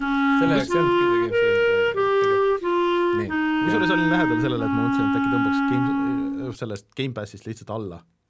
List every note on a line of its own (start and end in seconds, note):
0.00 0.65 C#4
0.67 1.29 F4
1.29 1.94 A#4
1.94 2.59 G4
2.61 3.26 F4
3.26 4.55 D#4
4.55 6.50 C#4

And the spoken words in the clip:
selle jaoks ei olnud Games of Ended Live, ei tea nii. kusjuures olin lähedal sellele, et ma mõtlesin, et äkki tõmbaks Game, just sellest Gamepassist lihtsalt alla